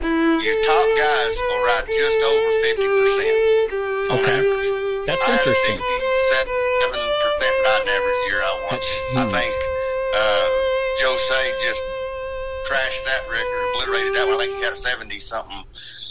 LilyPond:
\new Staff \with { instrumentName = "violin" } { \time 4/4 \tempo 4 = 130 e'4 a'2 b'4 | a'2 g'4 a'4 | g'2. c''4~ | c''8 b'8 c''4 b'4 d''4 |
c''4 b'4 c''2~ | c''1~ | c''1~ | c''4 b'4 g'2 | }